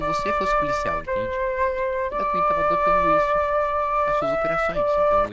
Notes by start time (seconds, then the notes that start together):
0.00 D5
1.06 C5
2.11 D5
4.21 E5
4.74 D5